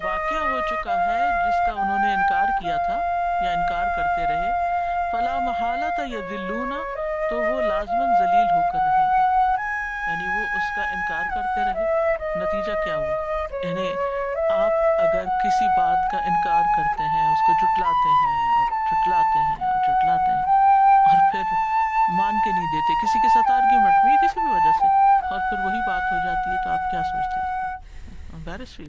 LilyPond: \new Staff \with { instrumentName = "flute" } { \time 4/4 \tempo 4 = 69 dis''4 f''4 g''4 f''4~ | f''2. cis''4 | dis''4 f''4 fis''4 gis''4~ | gis''4 fis''8 e''8 dis''4. cis''8~ |
cis''8 e''4 fis''4 gis''4 a''8~ | a''8 b''8 ais''8 a''4 fis''4 g''8~ | g''8 a''4. ais''8 a''8 g''4 | a''8 g''8 fis''2. | }